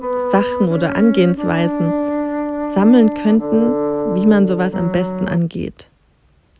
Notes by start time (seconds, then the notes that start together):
0.00 B3
0.69 C#4
1.36 D4
3.37 D3
4.71 F#3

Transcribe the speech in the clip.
Sachen oder Angehensweisen sammeln könnten, wie man sowas am besten angeht.